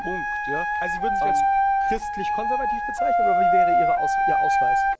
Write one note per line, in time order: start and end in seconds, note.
0.00 0.98 G#5
0.99 1.97 G5
1.99 2.97 G#5
2.97 3.96 F5
3.96 4.94 G5